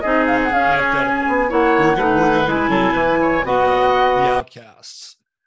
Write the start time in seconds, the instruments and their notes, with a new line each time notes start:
0.00 bassoon C4, clarinet D#4, oboe G#4, flute D#5
0.26 flute F5
0.43 flute F#5
0.51 bassoon C#4, clarinet C#4, flute F5
0.77 flute C#5
1.01 flute G#5
1.27 bassoon B3
1.48 bassoon A#3, clarinet E4, oboe C#5, flute F#5
1.97 bassoon A3, clarinet D#4, oboe B4
2.45 bassoon G#3, clarinet E4, flute G#5
2.68 bassoon F#3, oboe A4
2.92 bassoon E3, oboe B4
3.21 oboe C#5
3.44 bassoon B3, clarinet F#4, oboe D#5, flute F#5